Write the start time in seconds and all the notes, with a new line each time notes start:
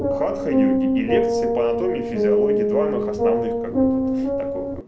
0.00 C#4
0.50 C4
1.08 A#3
2.13 G#3
3.18 A#3
3.74 C4
4.23 C#4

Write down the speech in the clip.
хатха-йоги и лекции по анатомии и физиологии, два моих основных, как бы, вот, такого, как